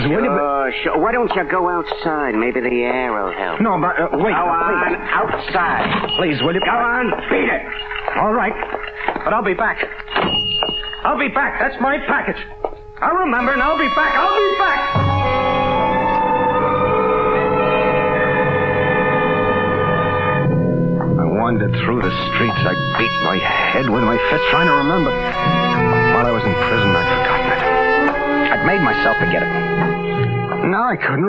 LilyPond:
\new Staff \with { instrumentName = "oboe" } { \time 4/4 \tempo 4 = 64 gis'1~ | gis'1~ | gis'1~ | gis'2~ gis'16 cis''4.~ cis''16~ |
cis''4~ cis''16 b'2~ b'8.~ | b'2.~ b'8 cis''8~ | cis''4. b'4. cis''8 a'8 | b'4. a'8 gis'2 | }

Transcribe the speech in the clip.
Will you? Sure, sure. Why don't you go outside? Maybe the air will help. No, but uh, wait. Go on, outside. Please, will you? Go on, beat it. All right. But I'll be back. I'll be back. That's my package. I'll remember and I'll be back. I'll be back. Wandered through the streets. I beat my head with my fist trying to remember. While I was in prison, I'd forgotten it. I'd made myself forget it. Now I couldn't